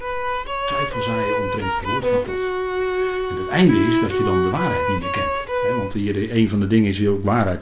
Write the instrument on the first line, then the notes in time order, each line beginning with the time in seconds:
violin
0.00 B4
0.46 C#5
0.91 B4
1.59 A#4
1.84 B4
2.02 B3
2.27 F#4
3.68 E4
4.09 F#4
4.55 B4
5.01 C#5
5.47 B4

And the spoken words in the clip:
Twijfelzaaien omtrent het woord van God. En het einde is dat je dan de waarheid niet meer kent. want hier, een van de dingen is ook waarheid.